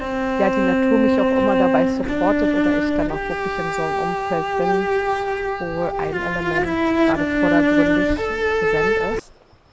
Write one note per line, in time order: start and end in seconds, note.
0.00 2.03 C4
2.08 3.09 D4
3.09 6.12 G4
6.12 6.63 F4
6.64 7.15 E4
7.15 8.16 D4
8.16 9.18 A4